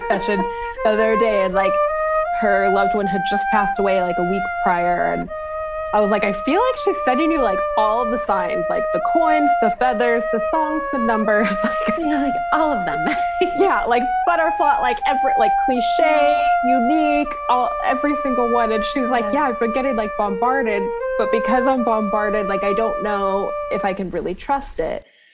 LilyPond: \new Staff \with { instrumentName = "flute" } { \time 4/4 \tempo 4 = 80 ais'4 c''4 d''8 dis''8 f''4 | g''4 f''2 dis''4~ | dis''4 d''2 dis''4 | f''4 dis''4 cis''4 dis''4 |
f''2~ f''8 fis''8 gis''4 | g''4 f''2 d''4~ | d''2. ais'4 | c''4 d''2. | }